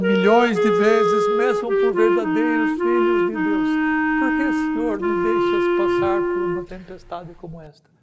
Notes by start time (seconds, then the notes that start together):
0.00 A#4
0.53 G#4
1.66 G4
1.93 F4
2.21 D#4
2.76 F4
3.31 D#4
4.99 F4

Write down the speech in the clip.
milhões de vezes, mesmo por verdadeiros filhos de Deus. Por que, Senhor, me deixas passar por uma tempestade como esta?